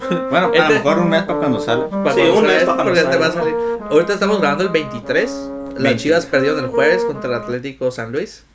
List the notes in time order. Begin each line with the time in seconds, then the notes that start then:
0.00 C4
0.41 A#3
0.62 G#3
0.86 G3
1.26 D3
1.66 D#3
1.90 G3
2.10 A#3
2.53 C4
2.94 F3
3.38 A#3
3.78 G#3
4.20 G3
4.60 G#3
5.01 C#3
6.31 C4
6.71 A#3
7.12 G#3